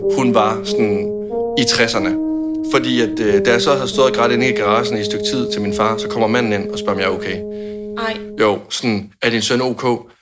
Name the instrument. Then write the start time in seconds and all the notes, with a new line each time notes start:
tuba
0.00 G3
0.65 G#3
1.30 A#3
1.94 D#4
3.26 G3
3.91 G#3